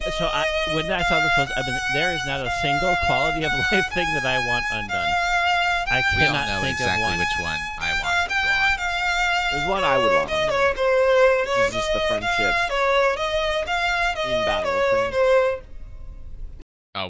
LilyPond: \new Staff \with { instrumentName = "violin" } { \time 4/4 \tempo 4 = 123 dis''2 f''4 fis''4~ | fis''4 f''2 fis''4 | gis''2 f''2 | g''4 gis''2. |
g''8 f''8 g''4 f''2 | cis''4 dis''8 cis''8 c''4. cis''8 | dis''4 f''4 cis''4 dis''4 | f''4 dis''4 cis''4 c''4 | }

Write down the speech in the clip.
so I when I saw this post, I've been there is not a single quality of life thing that I want undone. I we all cannot know think of exactly one. which one I want gone. There's one I would want undone. which is just the friendship in battle thing. Oh,